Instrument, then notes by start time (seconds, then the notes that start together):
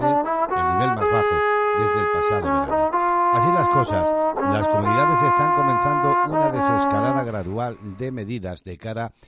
trombone
0.00 D4
0.24 E4
0.49 F#4
1.00 G#4
2.43 C#4
2.69 D#4
2.92 F4
3.87 D#4
4.39 C#4
4.59 D#4
4.84 F4
6.32 D#4
6.53 C#4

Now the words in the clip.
Es el nivel más bajo desde el pasado verano. Así las cosas, las comunidades están comenzando una desescalada gradual de medidas de cara